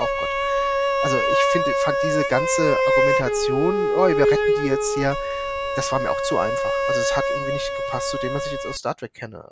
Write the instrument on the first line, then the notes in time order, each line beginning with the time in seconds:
violin
0.00 C#5
2.30 C5
3.23 G#4
5.10 C#5